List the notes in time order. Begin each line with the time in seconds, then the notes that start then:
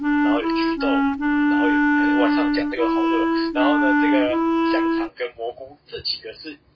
0.00 D4
0.40 E4
0.76 C#4
1.18 D4
2.76 E4
3.52 D4
4.28 E4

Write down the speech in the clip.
然后有橘豆，然后有哎晚上讲这个好饿，然后呢，这个香肠跟蘑菇这几个是